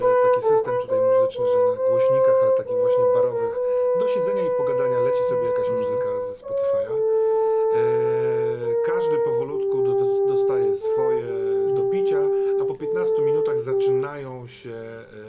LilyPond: \new Staff \with { instrumentName = "horn" } { \time 4/4 \tempo 4 = 136 b'4 a'8 b'8 c''4 b'4 | c''2 b'4. ais'8 | b'1~ | b'2~ b'8 cis''4 a'8~ |
a'2.~ a'8 ais'8~ | ais'4. g'2~ g'8~ | g'8 a'4 g'2~ g'8~ | g'4 a'2 g'4 | }